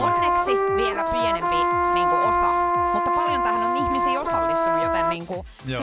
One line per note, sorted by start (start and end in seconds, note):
0.00 0.46 F4
0.46 0.92 G4
0.94 1.41 E4
1.41 4.22 F4
4.24 5.16 E4